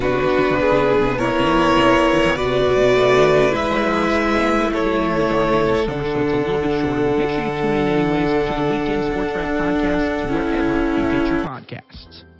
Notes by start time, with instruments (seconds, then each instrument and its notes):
0.00 cello B3, viola D4, violin F#4 B4
0.60 violin G#4
1.18 viola E4, violin A#4 C#5
2.35 viola F#4, violin B4 D5
2.94 cello A3
3.50 cello G#3, viola E4, violin E5
4.72 cello A3, violin A4 C#5
5.87 cello D3, viola D4, violin F#5
9.11 cello D4
10.28 cello C#4, viola E4